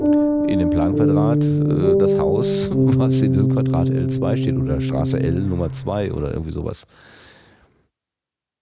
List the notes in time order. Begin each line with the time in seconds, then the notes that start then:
0.00 D4
0.92 D3
1.81 G3
2.71 C3